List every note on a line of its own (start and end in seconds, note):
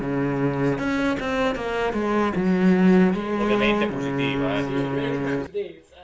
0.00 0.78 C#3
0.78 1.17 C#4
1.19 1.55 C4
1.55 1.93 A#3
1.93 2.32 G#3
2.35 3.13 F#3
3.13 3.89 G#3
3.89 5.45 C#3